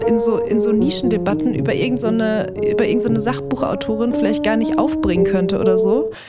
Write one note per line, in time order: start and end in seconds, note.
0.00 0.49 A#3
0.49 0.75 G#3
0.79 1.02 F#3
1.02 1.28 F3
1.28 1.53 D#3
1.55 2.04 C#3
2.04 2.55 F#3
2.55 3.06 G#3
3.07 3.58 C#3
3.58 4.09 C#4
4.10 4.61 D4
4.61 5.12 D#4
5.15 5.60 G3
5.60 6.11 A3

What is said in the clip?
in so, in so Nischendebatten über irgendeine, über irgendeine Sachbuchautorin vielleicht gar nicht aufbringen könnte oder so.